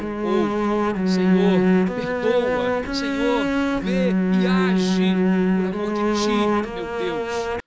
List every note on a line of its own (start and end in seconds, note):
0.00 0.95 G#3
0.95 1.87 F#3
1.87 2.82 B3
2.86 3.81 C#4
3.81 5.72 F#3
5.72 6.64 G#3
6.64 7.59 A#3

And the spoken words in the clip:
ouve. Senhor, perdoa. Senhor, vê e age por amor de ti, meu Deus.